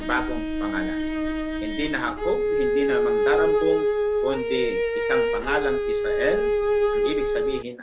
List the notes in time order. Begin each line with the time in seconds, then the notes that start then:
0.00 D#4
2.17 G#4
4.33 A#4
5.44 G#4